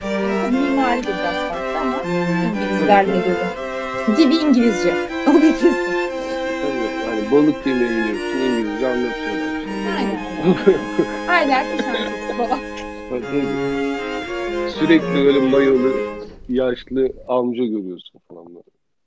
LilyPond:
<<
  \new Staff \with { instrumentName = "violin" } { \time 4/4 \tempo 4 = 118 d''8 e''8 f''8 a''8 g''4 e''4 | a''4 g''4 f''4 e''4~ | e''4 f''4 g''4 a''4 | g''2. gis''4 |
ais''4 g''2 ais''4 | gis''1~ | gis''2 f''2~ | f''4 dis''8 cis''8 c''8 cis''8 c''4 | }
  \new Staff \with { instrumentName = "violin" } { \time 4/4 ais'4 c''4 d''4 c''4~ | c''4 b'4 c''2~ | c''4 b'4 c''2~ | c''1 |
ais'1 | c''1~ | c''2 gis'2 | cis''8 c''8 ais'8 gis'8 g'4 gis'4 | }
  \new Staff \with { instrumentName = "viola" } { \time 4/4 g'4 f'8 e'8 d'4 g'4 | f'8 e'8 d'4 a'4 g'4~ | g'4 f'4 e'4 f'4 | e'2. f'4~ |
f'4 dis'2.~ | dis'1~ | dis'2 cis'4. dis'8 | f'4 ais4 dis'2 | }
  \new Staff \with { instrumentName = "cello" } { \time 4/4 g4 a4 b4 c'4 | f4 g4 a8 b8 c'4~ | c'4 d'4 e'4 f'4 | c'2. f'4 |
d'4 dis'2 g4 | gis1~ | gis2 cis4 cis'8 c'8 | ais8 gis8 g8 f8 dis4 gis4 | }
>>